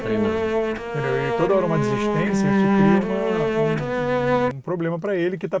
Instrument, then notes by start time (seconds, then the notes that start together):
cello
0.00 A3
0.77 A#3
1.50 G#3
2.28 G3
3.02 A3
3.78 B3